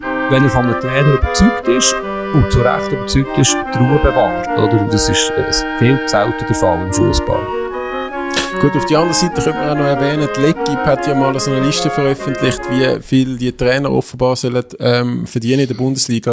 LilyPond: <<
  \new Staff \with { instrumentName = "flute" } { \time 4/4 \tempo 4 = 148 c''4. d''8 dis''4 f''4 | dis''4 d''2. | g''2 f''2 | g''1~ |
g''4 ais''2 gis''4~ | gis''4 ais''4 gis''4 fis''4 | f''4 dis''4 fis''4 f''4 | dis''4 f''8. fis''16 dis''4 cis''4 | }
  \new Staff \with { instrumentName = "oboe" } { \time 4/4 g'2 c''4 d''4 | c''4 b'2. | c''8 d''8 c''2 ais'4~ | ais'1~ |
ais'2. dis''4 | cis''2 c''4 ais'4 | gis'8 ais'8 c''4 ais'4 gis'8 ais'8 | c''4 cis''4 c''4 gis'4 | }
  \new Staff \with { instrumentName = "clarinet" } { \time 4/4 dis'4. f'8 g'4 gis'4 | g'1~ | g'8 f'8 dis'2 d'4 | dis'1~ |
dis'4 f'4 fis'2 | f'4 fis'8 f'8 dis'4 cis'8 dis'8 | f'8 g'8 gis'4 cis'8 dis'8 f'8 fis'8 | gis'2 fis'16 f'16 fis'8 f'4 | }
  \new Staff \with { instrumentName = "bassoon" } { \time 4/4 c4 c'2 b4 | c'4 g2. | dis'8 d'8 c'8 ais8 gis8 f8 ais4 | dis1 |
dis'4 d'4 dis'8 ais8 b8 c'8 | cis'4 fis4 gis4 ais8 c'8 | cis'4 gis4 ais8 c'8 cis'4 | gis8 fis8 f8 cis8 gis4 cis4 | }
>>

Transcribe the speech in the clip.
wenn er von einem Trainer überzeugt ist und zu Recht überzeugt ist, die Ruhe bewahrt. Oder? Das ist äh, viel selten der Fall im Fußball. Gut, auf die andere Seite könnte man auch noch erwähnen, die Legib hat ja mal so eine Liste veröffentlicht, wie viel die Trainer offenbar sollen ähm, verdienen in der Bundesliga.